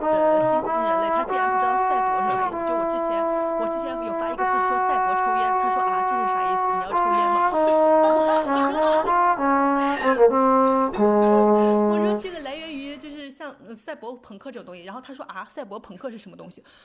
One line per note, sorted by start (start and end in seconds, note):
0.00 0.62 D#4
0.65 1.28 E4
1.28 2.51 F#4
2.51 4.37 E4
4.37 6.87 F#4
6.92 7.52 F4
7.52 8.45 D#4
8.45 8.73 C#4
8.73 9.04 D#4
9.06 9.37 F4
9.37 10.00 C#4
10.02 10.16 C4
10.16 10.29 A#3
10.29 10.91 C4
10.97 12.22 G#3